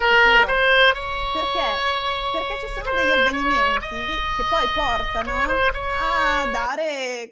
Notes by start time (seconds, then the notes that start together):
0.00 A#4
0.47 C5
0.94 C#5
2.85 C5
3.32 C#5
3.81 D#5
5.26 C#5
5.48 C5
5.73 C#5